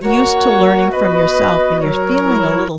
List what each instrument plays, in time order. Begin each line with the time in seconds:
0.00 bassoon A#3, clarinet F#4, oboe C#5, flute F#5
0.91 bassoon B3, oboe B4, flute D#5
1.80 bassoon F#3, oboe A#4, flute C#5
2.24 clarinet E4